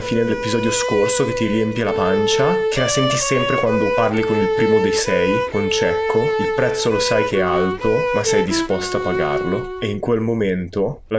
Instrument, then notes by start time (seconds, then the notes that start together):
violin
0.00 B4
1.85 A4
2.76 D5
3.20 C#5
3.65 B4
4.12 A4
5.04 B4
5.52 A4
6.89 B4
7.32 F#4
7.79 B4
8.24 A4
8.49 E4
8.69 F#4